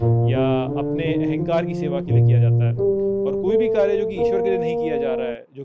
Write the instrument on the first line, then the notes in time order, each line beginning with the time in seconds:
tuba
0.00 A#2
0.33 C3
0.67 D3
1.05 D#3
1.38 F3
2.08 A#2
2.77 G3
3.46 A3
4.17 A#3